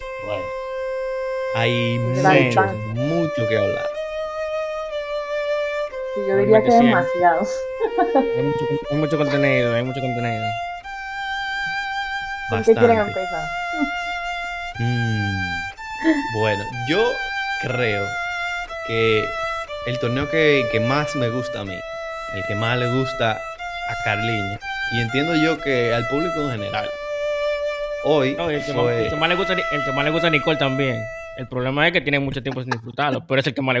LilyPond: \new Staff \with { instrumentName = "violin" } { \time 4/4 \tempo 4 = 61 c''2. d''4 | dis''4 d''4 c''2 | ais'4 d''4 f''4 g''4~ | g''4 f''2 g''4 |
a''4 g''4 f''4 e''4 | d''2 e''2 | f''4 g''8 f''8 e''4 d''4~ | d''4 e''2. | }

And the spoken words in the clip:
bueno, hay mucho, mucho que hablar. Sí, yo diría que sí, demasiado. Hay mucho, hay mucho contenido, hay mucho contenido. ¿Con qué quieren empezar? Mm, Bueno, yo creo que el torneo que, que más me gusta a mí, el que más le gusta a Carliño, y entiendo yo que al público en general, hoy No, el, que más, el que más le gusta, el que más le gusta a Nicole también. El problema es que tiene mucho tiempo sin disfrutarlo, pero es el que más le